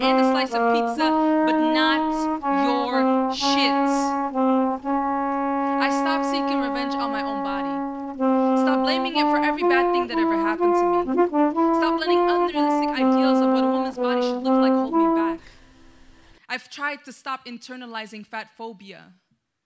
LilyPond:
\new Staff \with { instrumentName = "saxophone" } { \time 4/4 \tempo 4 = 125 c'4 ais4 dis'2~ | dis'4 cis'4 c'4 cis'4~ | cis'4 c'4 cis'2~ | cis'1~ |
cis'4 c'2 d'4 | f'4 e'4 f'4 c'16 f'16 d'8 | e'4 f'4 d'4 c'4~ | c'4 b4 c'4 e'4 | }